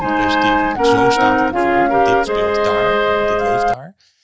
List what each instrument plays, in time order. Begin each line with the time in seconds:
0.00 bassoon G#3, clarinet D#4, oboe C5, flute G#5
0.74 bassoon A#3, clarinet C#4, oboe A#4, flute F#5
1.15 bassoon C4, clarinet D#4
1.51 bassoon C#4, clarinet F4, oboe G#4, flute F5
1.89 clarinet G4, oboe A#4
2.24 bassoon G#3, clarinet G#4, oboe C5, flute D#5
3.39 flute F5